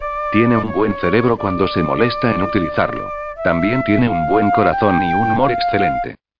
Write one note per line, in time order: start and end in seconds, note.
0.00 0.65 D5
0.66 1.34 C#5
1.37 3.36 D5
3.36 4.03 E5
4.07 4.71 F5
4.71 5.38 G5
5.39 6.06 F5